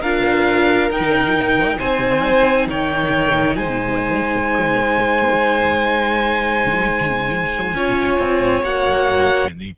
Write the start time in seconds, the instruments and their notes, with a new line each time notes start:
0.00 cello D4, viola F4, violin A#4 F5
0.90 cello D#4, viola D#4, violin G5
1.78 cello C4, violin C5 G#5
2.68 cello D#3, violin C#5 G5
3.55 cello G#3, violin C5 G#5
7.74 cello C#4, viola F4, violin C#5
8.19 cello C4
8.62 cello A#3, viola F#4, violin F#5